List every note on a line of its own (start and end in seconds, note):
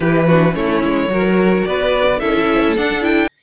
0.00 0.55 E3
0.00 0.27 E4
0.00 0.26 G4
0.00 0.55 B4
0.26 0.52 D4
0.26 0.54 F#4
0.52 0.82 A3
0.52 1.07 C#4
0.52 1.12 E4
0.52 1.64 C#5
0.83 1.08 G#3
1.08 1.63 F#3
1.08 2.20 F#4
1.08 1.67 A#4
1.64 2.22 B3
1.64 2.19 B4
1.64 2.19 D5
2.19 2.76 C#4
2.19 2.76 E4
2.19 3.28 A4
2.19 2.74 E5
2.76 3.01 D4
2.76 3.28 D4
2.76 3.03 F#5
3.01 3.28 E4
3.01 3.28 G5